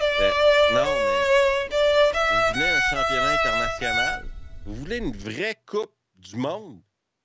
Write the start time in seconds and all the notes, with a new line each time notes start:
0.00 D5
0.84 C#5
1.71 D5
2.13 E5
2.53 F#5
2.95 E5
3.81 F#5